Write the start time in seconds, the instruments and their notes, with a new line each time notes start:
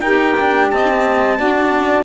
0.00 cello D#4, saxophone G4 A#4, trumpet G5
0.39 cello D4
0.70 cello C4, saxophone D#5, trumpet A5
1.36 cello D4, saxophone F#4 D5